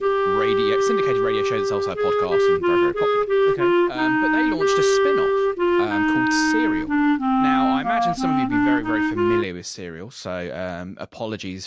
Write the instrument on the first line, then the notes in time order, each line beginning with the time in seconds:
clarinet
0.01 G4
1.94 G#4
2.28 G4
2.60 F4
2.93 G#4
3.26 G4
3.56 F4
3.95 D#4
4.57 G4
5.56 F4
5.87 D#4
6.86 D4
7.18 C4
7.82 A#3
8.17 C4
8.48 D4
8.81 D#4
9.14 F4